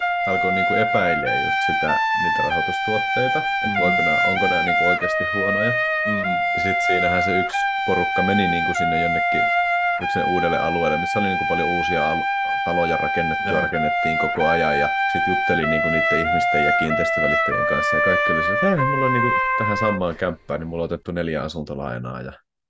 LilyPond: \new Staff \with { instrumentName = "trumpet" } { \time 4/4 \tempo 4 = 96 f''2 g''4 a''4 | g''2 f''4 g''8 f''8 | dis''2 f''2 | g''2 f''2 |
g''1~ | g''2 f''4 g''4~ | g''4 e''4 f''4 e''4 | d''2 c''2 | }